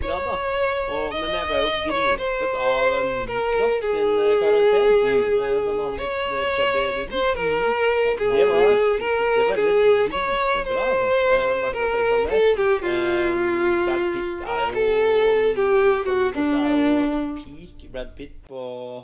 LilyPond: \new Staff \with { instrumentName = "violin" } { \time 4/4 \tempo 4 = 110 cis''2 dis''4. cis''8 | c''2 ais'4 gis'4~ | gis'2. cis''4~ | cis''4 c''8 ais'4. gis'4~ |
gis'8 ais'4 gis'4 cis''4 c''8~ | c''4. ais'4 a'8 g'8 f'8~ | f'2~ f'8 ais'8 a'4~ | a'8 g'4 fis'8 d'2 | }